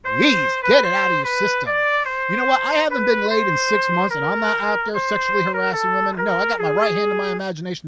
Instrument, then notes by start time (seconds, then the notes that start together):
trumpet
0.04 C5
0.63 B4
0.83 C5
1.24 B4
1.66 D5
2.05 C5
2.90 B4
3.29 C5
4.10 A#4
4.94 C5
5.54 A#4
5.72 A4
6.18 A#4
6.59 G#4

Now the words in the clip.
Louise, get it out of your system. You know what? I haven't been laid in six months and I'm not out there sexually harassing women. No, I got my right hand in my imagination.